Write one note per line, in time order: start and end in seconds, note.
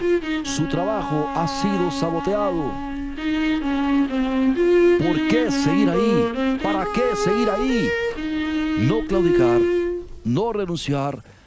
0.00 0.21 F4
0.21 0.43 D#4
0.43 3.16 C#4
3.17 3.61 D#4
3.61 4.07 C#4
4.09 4.54 C4
4.56 5.00 F4
5.00 5.46 D#4
5.46 5.91 C#4
5.92 6.34 A#3
6.34 6.57 C4
6.60 6.79 D#4
6.79 7.69 G#4
7.69 8.14 A#4
8.16 9.07 D#4
9.11 10.02 F4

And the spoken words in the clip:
Su trabajo ha sido saboteado. ¿Por qué seguir ahí? ¿Para qué seguir ahí? No claudicar, no renunciar,